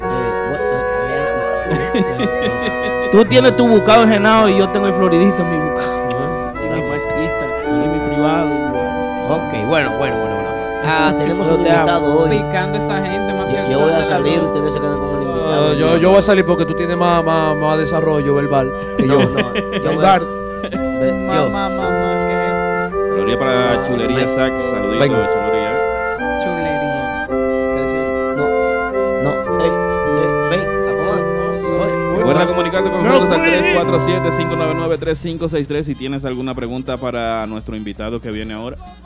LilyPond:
<<
  \new Staff \with { instrumentName = "trumpet" } { \time 4/4 \tempo 4 = 55 cis''2 dis''4 b'4 | d''2 e''4 fis''4 | g''2 fis''2 | g''4 d''2.~ |
d''2. e''4 | f''4 d''4 e''4 f''4 | g''4 e''4 f''8 e''8 d''4~ | d''4 c''8 a'8 b'4 c''4 | }
  \new Staff \with { instrumentName = "horn" } { \time 4/4 ais'8 b'8 cis''8 ais'8 b'4 fis'4 | b'2 a'2 | b'4 a'2. | b'1~ |
b'2. c''4~ | c''4 b'4 c''2 | d''4 c''2. | b'4 c''4 g'2 | }
  \new Staff \with { instrumentName = "trombone" } { \time 4/4 fis'2. dis'4 | fis'2 e'4 d'4~ | d'4 e'4 d'2~ | d'2 g'2~ |
g'1 | a'4 g'2 a'4 | d'4 g'4 c'4 a'4 | g'4. f'16 e'16 d'4 e'4 | }
  \new Staff \with { instrumentName = "tuba" } { \time 4/4 fis8 gis8 ais8 fis8 b4 b,4 | b2 cis'4 d'4 | b4 cis'4 d'4 d4 | g1~ |
g2. c'4 | f4 g4 c'8 b8 a4 | b4 c'4 a8 g8 f8 d8 | g8 f8 e8 f8 g4 c4 | }
>>